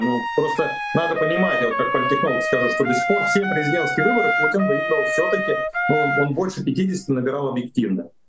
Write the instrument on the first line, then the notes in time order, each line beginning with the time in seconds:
trumpet
0.00 A#5
0.57 G#5
1.15 D#5
1.70 C#5
2.26 D#5
2.84 F5
3.42 F#5
3.97 F5
4.58 D#5
5.73 F5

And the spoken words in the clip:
Ну, просто надо понимать, я вот как политтехнолог скажу, что до сих пор все президентские выборы Путин выиграл все таки ну, он, он больше 50 набирал объективно.